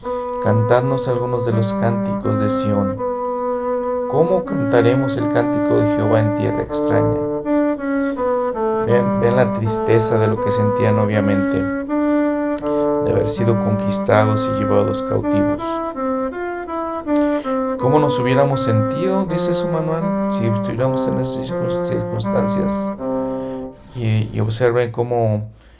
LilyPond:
\new Staff \with { instrumentName = "bassoon" } { \time 4/4 \tempo 4 = 81 b2 g4 c'4 | b2 cis'4 d'4~ | d'4 d4 d'8 cis'8 b8 a8 | g4 a4 b4 cis'4 |
d'4 d4 g4 c'4~ | c'8 d'8 e'8 c'8 f'8 e'8 d'8 c'8 | b4 c'4 f4 g4 | c4 f4 g4 c4 | }